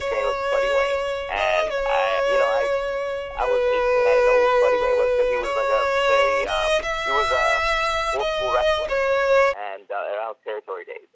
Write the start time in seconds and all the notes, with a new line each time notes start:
0.00 C#5
1.36 D#5
1.70 C#5
3.39 B4
5.43 C#5
6.47 D#5
6.82 E5
8.19 D#5
8.89 C#5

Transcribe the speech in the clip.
train with Buddy Wayne. And I, you know, I, I was 18. I didn't know who Buddy Wayne was because he was like a very, um, he was a old school wrestler, and uh, around territory days.